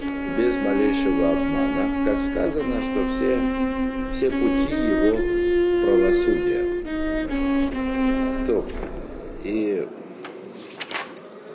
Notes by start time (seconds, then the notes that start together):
0.00 C#4
2.58 C4
4.30 C#4
4.70 D#4
5.15 F4
6.85 D#4
7.29 C#4
7.72 C4